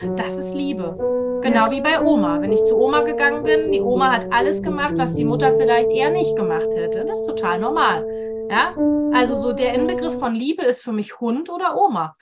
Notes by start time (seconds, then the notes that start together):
0.01 F#3
0.98 B3
1.47 C#4
1.97 D4
2.47 A3
2.92 A#3
3.43 A3
3.66 G3
3.92 F#3
4.37 G3
4.65 F#3
4.88 E3
5.13 D3
5.36 A3
8.76 D4
9.27 C#4
9.74 B3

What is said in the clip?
das ist Liebe. Genau ja. wie bei Oma. Wenn ich zu Oma gegangen bin, die Oma hat alles gemacht, was die Mutter vielleicht eher nicht gemacht hätte. Das ist total normal. Ja, also so der Inbegriff von Liebe ist für mich Hund oder Oma.